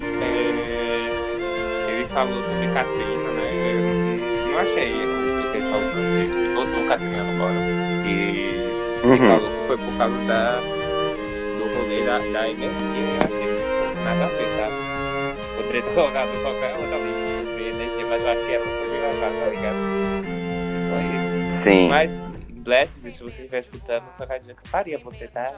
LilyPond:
<<
  \new Staff \with { instrumentName = "violin" } { \time 4/4 \tempo 4 = 86 ais'4 d''4 f''4 d''4 | c''2 d''4 e''4 | f''4 g''4 f''2 | d''2 dis''4 d''4 |
c''2 dis''4 c''4 | dis''4 f''4 dis''2 | f''4 d''2. | e''4 f''2. | }
  \new Staff \with { instrumentName = "violin" } { \time 4/4 f'4 ais'4 c''4 ais'4~ | ais'4 a'4 ais'8 a'8 g'4 | c''8 a'8 ais'4 a'2 | ais'1 |
gis'2 ais'4 gis'8 ais'8 | c''4 cis''4 c''2~ | c''4 ais'2.~ | ais'4 a'2. | }
  \new Staff \with { instrumentName = "viola" } { \time 4/4 d'4 f'2 g'4~ | g'4 f'2 c'4~ | c'8 f'4 e'8 f'2~ | f'2 dis'4 g'4 |
dis'1 | gis'1 | f'1 | g'4 c'2. | }
  \new Staff \with { instrumentName = "cello" } { \time 4/4 ais,4 ais4 a4 g8 f8 | dis4 f4 ais4. c'8 | a8 f8 c'4 f2 | ais4 a4 g4 dis4 |
gis2 g4 gis8 c'8 | f8 dis8 cis4 gis2 | a4 ais2 a4 | g4 f2. | }
>>